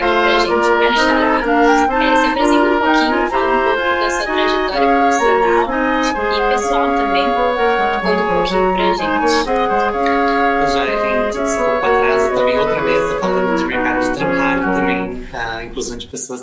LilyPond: <<
  \new Staff \with { instrumentName = "flute" } { \time 4/4 \tempo 4 = 127 f''4 d''4 dis''4 f''8 g''8 | a''4 ais''4 g''8 gis''8 ais''4 | gis''2 f''4 ais''4 | gis''4. fis''8 f''2 |
fis''4 gis''4 ais''4 gis''4 | fis''4 f''2 dis''4 | e''4 fis''8 e''8 dis''4 cis''4~ | cis''4 b'4 cis''4 ais'4 | }
  \new Staff \with { instrumentName = "oboe" } { \time 4/4 c''4 ais'4. a'8 ais'4 | c''4 ais'2 c''4~ | c''4 dis''4 cis''2 | dis''4 c''4 cis''2~ |
cis''2. c''8 cis''8 | dis''8 c''8 cis''2 c''4 | cis''2~ cis''16 b'4.~ b'16 | ais'4 fis'4 gis'4 fis'4 | }
  \new Staff \with { instrumentName = "clarinet" } { \time 4/4 f'2 dis'4 d'4 | dis'4 f'4 dis'8 f'8 g'4 | f'4 fis'4 gis'4 fis'8 f'8 | dis'4 gis'2. |
ais'4 gis'4 fis'8 f'8 dis'4 | gis'1~ | gis'4 fis'4. gis'16 a'16 gis'4 | fis'8 e'8 dis'4 cis'2 | }
  \new Staff \with { instrumentName = "bassoon" } { \time 4/4 a4 ais4 c'4 ais4 | c'4 d'4 dis'4 e'4 | f'4 dis'4 cis'4 ais4 | c'4 gis4 cis'4. b8 |
ais8 gis8 fis8 f8 fis4 gis8 ais8 | c'8 gis8 cis'2 gis4 | cis'8 b8 ais4 b4 e4 | fis4 b,4 f4 fis4 | }
>>